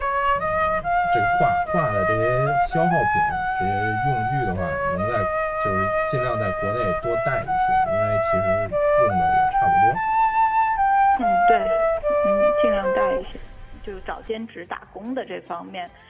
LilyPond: \new Staff \with { instrumentName = "flute" } { \time 4/4 \tempo 4 = 145 cis''4 dis''4 f''2 | dis''2 f''8 fis''8 gis''4 | fis''2. cis''4 | dis''1~ |
dis''4 e''4 fis''4 e''4~ | e''4 d''4 fis''4 g''4 | a''2 g''4 f''4 | e''4 d''2 c''4 | }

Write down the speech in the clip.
嗯。这个画画的这些消耗品、这些用具的话，能在就是尽量在国内多带一些，因为其实用着也差不多。嗯，对，嗯，尽量带一些，就找兼职打工的这方面，